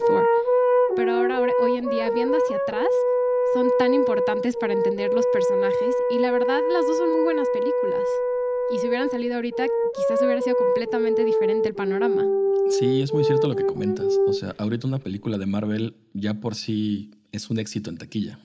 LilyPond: \new Staff \with { instrumentName = "horn" } { \time 4/4 \tempo 4 = 133 ais'4 b'4 fis'4 b'4 | cis''8 ais'8 b'8 cis''8 b'2~ | b'2 ais'4 b'4~ | b'1~ |
b'1~ | b'4 ais'4 cis''4 b'4 | a'2 g'2~ | g'4 a'4 g'8 fis'8 g'4 | }